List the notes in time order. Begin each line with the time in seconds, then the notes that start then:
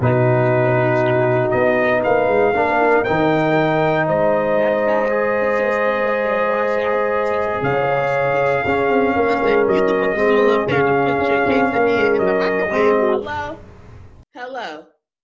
0.00 B2 D#4 F#4 B4
1.50 B3 D#5
2.01 A#3 B4 F5
2.27 G#3
2.53 A#3 D4 A#4
3.04 D#3 D#4 G5
4.06 G#3 C5 D#5
5.09 G#4
7.62 C#3 C#5 F5
8.62 C#4 G#4
8.89 C4
9.16 A#3 A#4
9.42 G#3
9.66 F#3 D#5
10.15 G#3 C4 G#4
10.66 C#3 C#4 F5
11.18 C#4
11.47 C4
11.72 A#3 A#4
11.96 G#3
12.18 F#3 D#5
12.69 G#3 C4 G#4
12.98 F#4